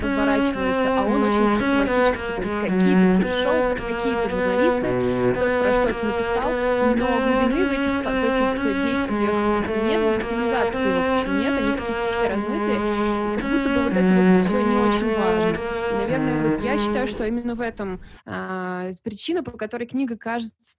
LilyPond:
\new Staff \with { instrumentName = "cello" } { \time 4/4 \tempo 4 = 112 cis'4 c'4 gis4 cis'8 b8 | ais8 gis8 fis4 b4 ais4 | b4 b,4 b4 ais4 | b4 c'4 cis'4 c'4 |
cis'4 gis4 a4 ais4 | c'4 cis'4 ais4 gis4~ | gis4 cis'4 fis4 gis4 | a4 ais4 dis4 gis4 | }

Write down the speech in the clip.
разворачивается, а он очень схематический, то есть какие-то телешоу, какие-то журналисты, кто-то про что-то написал, но глубины в этих, в этих действиях как-то нет, детализации, в общем, нет, они какие-то все размытые, и как будто бы вот это вот все не очень важно. И, наверное, вот я считаю, что именно в этом э, причина, по которой книга кажется